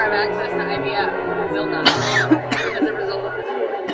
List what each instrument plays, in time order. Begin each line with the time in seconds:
0.00 tuba G#3, trombone D#4, horn G#4, trumpet B4
0.26 tuba F#3
0.49 tuba F3, trombone C#4
0.75 tuba C#3
0.96 tuba F#3, horn F#4, trumpet A#4
1.24 tuba F3
1.45 tuba D#3, trombone B3, trumpet B4
1.70 trombone C#4
1.94 tuba B2, trombone D#4, trumpet G#4